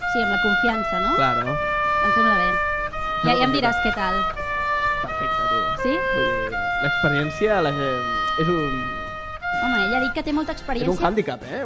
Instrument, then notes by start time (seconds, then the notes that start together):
oboe
0.00 F5
0.72 E5
1.45 D5
2.91 D#5
3.62 F5
3.96 D#5
4.35 D5
5.07 D#5
5.77 C5
6.51 F5
7.22 D#5
9.41 F5